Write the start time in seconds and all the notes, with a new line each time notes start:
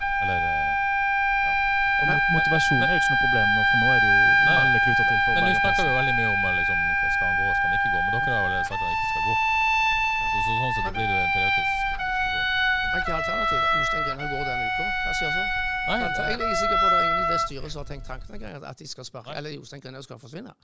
0.00 G5
8.71 A5
10.94 G5
11.98 F#5
13.05 E5
14.18 F#5
16.39 E5